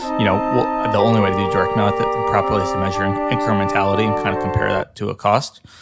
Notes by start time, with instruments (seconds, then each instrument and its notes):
0.00 bassoon C4, saxophone D#4, flute D#5 A5
0.94 bassoon A#3, saxophone G4, flute D5 A#5
2.40 bassoon C4
2.91 bassoon D4, flute A5
3.86 bassoon D3, saxophone F#4
4.34 flute C5